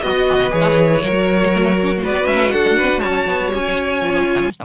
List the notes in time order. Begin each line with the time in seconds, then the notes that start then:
0.00 B3 F#4 D#5
0.28 B4
0.50 E3 G#4 C#5
1.01 F#3 F#4 A#4
2.03 B3 B4 D5
2.25 C#4 E5
2.50 D4 A4 F#5
2.77 B4
3.00 C#4 C#5 A5
3.27 B3
3.53 C#4 G#5
4.03 F4